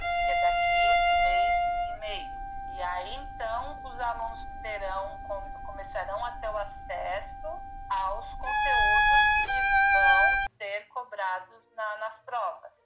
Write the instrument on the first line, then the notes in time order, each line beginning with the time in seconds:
violin
0.00 F5
1.98 G5
8.45 G#5
9.47 G5